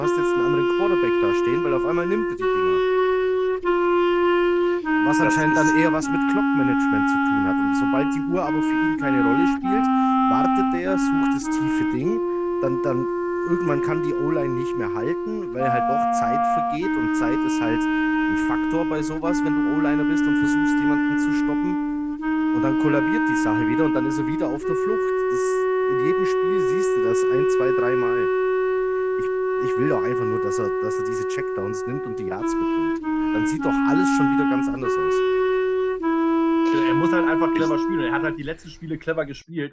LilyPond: \new Staff \with { instrumentName = "clarinet" } { \time 4/4 \tempo 4 = 50 f'2 fis'4 f'4 | dis'4 cis'2 dis'8 cis'8 | c'4 cis'8 dis'8 f'2~ | f'4 ais4 dis'2 |
d'2~ d'8 dis'4.~ | dis'8 fis'2.~ fis'8~ | fis'2. e'8 dis'8 | cis'4 fis'4 e'2 | }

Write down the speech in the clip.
hast jetzt einen anderen Quarterback da stehen, weil auf einmal nimmt er die Dinger. Was das anscheinend dann eher was mit Clock-Management zu tun hat. Und sobald die Uhr aber für ihn keine Rolle spielt, wartet er, sucht das tiefe Ding, dann, dann irgendwann kann die O-Line nicht mehr halten, weil halt doch Zeit vergeht und Zeit ist halt ein Faktor bei sowas, wenn du O-Liner bist und versuchst, jemanden zu stoppen. Und dann kollabiert die Sache wieder und dann ist er wieder auf der Flucht. Das, in jedem Spiel siehst du das ein, zwei, dreimal. Ich, ich will doch einfach nur, dass er, dass er diese Checkdowns nimmt und die Yards mitnimmt. Dann sieht doch alles schon wieder ganz anders aus. Er muss halt einfach clever spielen. Und er hat halt die letzten Spiele clever gespielt.